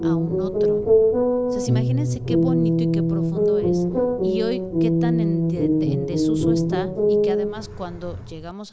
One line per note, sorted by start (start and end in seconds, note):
0.00 0.28 E3
0.30 0.53 F#3
0.53 0.81 G#3
0.86 1.12 A3
1.12 1.67 B3
1.67 2.22 B2
2.28 3.34 E3
3.34 3.62 G#3
3.62 3.90 F3
3.94 4.18 B3
4.18 4.72 F#3
4.72 5.55 E3
5.59 5.85 D#3
5.85 6.11 C#3
6.11 6.39 D#3
6.41 6.69 E3
6.70 6.96 F#3
6.96 7.51 G#3